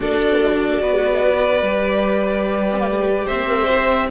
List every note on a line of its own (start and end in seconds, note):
0.00 0.82 D4
0.00 1.62 F#4
0.00 0.82 A4
0.00 3.27 D5
0.82 1.61 B3
0.82 3.25 B4
1.61 3.26 G3
1.61 4.10 G4
3.25 4.10 C4
3.25 4.07 C5
3.25 4.09 E5